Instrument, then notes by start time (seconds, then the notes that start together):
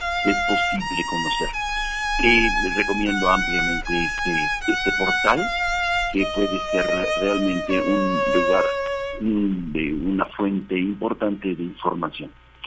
violin
0.00 F5
0.80 A#5
1.53 G#5
3.05 F#5
3.85 G#5
4.61 F#5
5.36 F5
6.18 D#5
7.69 C#5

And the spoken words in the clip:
es posible conocer. Les recomiendo ampliamente este, este portal que puede ser realmente un lugar de una fuente importante de información.